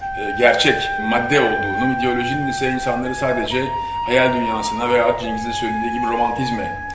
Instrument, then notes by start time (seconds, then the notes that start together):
flute
0.00 G5
3.02 G#5
3.49 A#5
5.22 G#5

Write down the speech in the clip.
e, gerçek madde olduğunu, ideolojinin ise insanları sadece hayal dünyasına veya Cengiz'in söylediği gibi romantizme